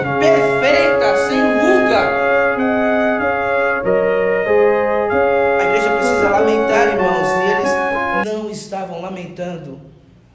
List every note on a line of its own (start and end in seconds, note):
0.00 0.63 C#3
0.00 0.66 C#4
0.00 0.65 G#4
0.00 0.99 F5
0.65 1.29 C#4
0.65 3.82 G#4
0.65 1.28 C#5
0.99 1.31 F#5
1.29 1.92 C4
1.29 1.95 D#5
1.29 1.94 G#5
1.92 2.56 C#4
1.92 2.58 C#5
1.92 2.57 F5
2.56 3.18 C4
2.56 3.20 D#5
2.56 3.19 F#5
3.18 3.82 C#4
3.18 4.44 C#5
3.18 3.82 F5
3.83 4.46 F#3
3.83 4.46 A#4
3.83 5.09 D#5
4.44 5.09 G#3
4.44 6.35 G#4
4.44 5.07 C5
5.09 6.02 C#4
5.09 8.09 C#5
5.09 6.34 F5
6.02 6.18 B3
6.21 6.36 C#4
6.34 6.67 A3
6.34 6.97 C#4
6.34 6.97 F#5
6.69 6.98 G#3
6.97 7.61 F#3
6.97 7.92 F#4
6.97 7.61 A5
7.62 8.24 C#4
7.62 8.24 G#5
7.94 8.24 F4
8.11 8.24 B4